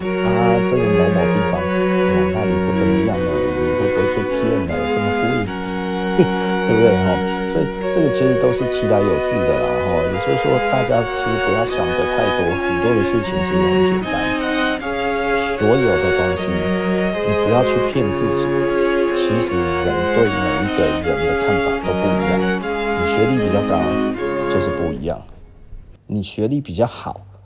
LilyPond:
<<
  \new Staff \with { instrumentName = "violin" } { \time 4/4 \tempo 4 = 77 cis''1 | b'2 f''4 fis''4~ | fis''2 cis''4 dis''4~ | dis''4 f''4 fis''4 gis''4~ |
gis''4 ais''4 gis''8 fis''8 f''4 | fis''4 dis''2 cis''4~ | cis''4 fis''2 f''4 | dis''8 f''16 fis''16 f''4 dis''4 cis''4 | }
  \new Staff \with { instrumentName = "violin" } { \time 4/4 ais'4 gis'8 ais'8 b'4 ais'4 | fis'2 gis'4 ais'4~ | ais'2. b'4~ | b'2 cis''4 dis''4 |
cis''2 dis''4 cis''4~ | cis''2 c''4 gis'4~ | gis'4 cis''8 c''8 cis''8 dis''8 gis'4 | ais'4 gis'4. fis'8 f'4 | }
  \new Staff \with { instrumentName = "viola" } { \time 4/4 fis'4 gis'4 fis'4. e'8 | dis'4. cis'8 b4 cis'4~ | cis'2 fis'2~ | fis'4 gis'4 fis'2 |
f'4 fis'4 dis'4 gis'4 | fis'4 ais'4 gis'8 fis'8 f'4~ | f'2 dis'4 cis'4~ | cis'2 c'4 gis4 | }
  \new Staff \with { instrumentName = "cello" } { \time 4/4 fis4 f4 fis4 fis,4 | b,4 b8 a8 gis4 fis4~ | fis2. b4~ | b4 ais8 gis8 ais4 b4 |
cis'4 fis4 c'4 cis'4 | ais4 fis4 gis4 cis4 | cis'8 c'8 ais8 gis8 ais8 c'8 cis'4 | fis4 gis4 gis,4 cis4 | }
>>